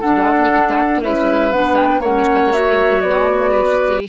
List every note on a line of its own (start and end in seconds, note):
0.00 1.01 D4
0.00 1.02 D4
0.00 1.00 A4
0.00 1.00 F#5
1.01 1.50 C#4
1.01 1.51 E4
1.01 2.00 B4
1.01 1.51 E5
1.50 1.99 B3
1.50 2.02 D4
1.50 1.76 F#5
1.76 2.01 G5
1.99 2.99 A#3
1.99 2.52 C#4
1.99 3.50 C#5
1.99 2.52 F#5
2.52 4.00 F#4
2.52 3.01 E5
3.01 4.00 B3
3.01 4.00 D5
3.51 4.00 B4